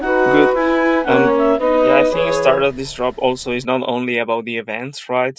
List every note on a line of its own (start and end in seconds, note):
0.00 0.53 D#4
0.00 0.55 F#4
0.00 1.06 B4
0.00 0.53 F#5
0.53 1.06 E4
0.53 1.05 E4
0.53 1.03 G#5
1.03 1.59 A#3
1.03 1.58 C#4
1.03 1.57 C#5
1.03 1.30 F#5
1.38 1.59 E5
1.57 2.12 B3
1.57 2.11 D#4
1.57 2.63 B4
1.57 2.12 D#5
2.11 2.65 E3
2.11 2.64 G#4
2.11 2.65 C#5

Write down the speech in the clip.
good. Um, yeah, I think Startup Disrupt also is not only about the events, right?